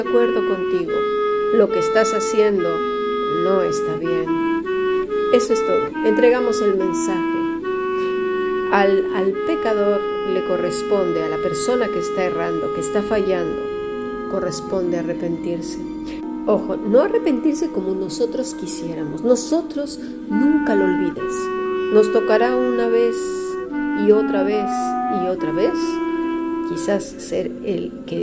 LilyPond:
\new Staff \with { instrumentName = "clarinet" } { \time 4/4 \tempo 4 = 71 fis'4 gis'4 a'4 gis'4~ | gis'8. fis'16 e'8 fis'8 gis'8 a'8 dis'8 gis'8 | e'4 fis'2 gis'4~ | gis'1~ |
gis'4. dis'2~ dis'8~ | dis'1 | d'4 fis'2. | d'8 cis'8 b4 e'2 | }